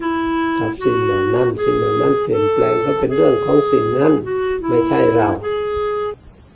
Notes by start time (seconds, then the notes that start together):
0.00 E4
0.77 F#4
1.55 G#4
2.29 A4
3.07 G#4
4.23 F#4
4.60 E4
5.40 G#4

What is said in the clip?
กับสิ่งเหล่านั้น สิ่งเหล่านั้นเปลี่ยนแปลงก็เป็นเรื่องของสิ่งนั้นไม่ใช่เรา